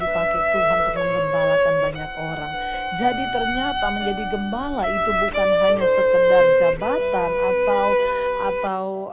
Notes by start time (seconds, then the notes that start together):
0.00 E5
0.95 C#5
1.94 F#5
4.82 E5
5.33 D5
5.78 C5
6.80 B4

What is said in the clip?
dipakai Tuhan untuk menggembalakan banyak orang. Jadi ternyata menjadi gembala itu bukan hanya sekedar jabatan atau atau